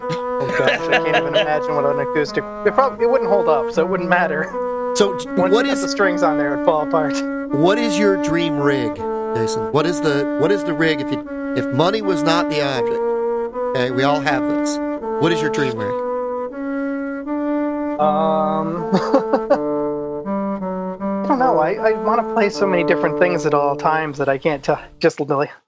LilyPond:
\new Staff \with { instrumentName = "bassoon" } { \time 4/4 \tempo 4 = 80 b4 e4 b4 gis4 | ais4 fis4 b4 cis'4 | d'4 cis'4 d'2 | a4 d'2 cis'4 |
d'4 ais4 b8 cis'8 d'4 | a4 b4 cis'4 d'4 | g4 a4 d4 g8 fis8 | g8 e8 a4 d2 | }